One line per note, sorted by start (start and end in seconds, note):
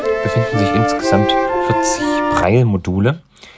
0.00 0.51 A3
0.00 0.98 A4
0.00 0.51 C5
0.00 0.50 E5
0.51 0.99 D4
0.51 1.00 D5
0.51 1.00 F5
0.99 1.48 E4
0.99 1.48 G4
0.99 1.99 C5
0.99 1.48 G5
1.48 2.44 F4
1.48 1.71 F4
1.48 1.97 A5
1.71 1.95 E4
1.97 2.44 D4
1.97 2.44 D5
1.97 2.44 A#5